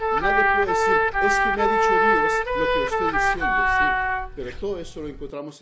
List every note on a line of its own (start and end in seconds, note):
0.00 0.21 A4
0.21 0.66 G4
0.66 1.11 A4
1.13 1.57 G4
1.57 2.45 A4
2.45 2.90 B4
2.91 3.12 A4
3.12 3.35 G4
3.40 4.30 F#4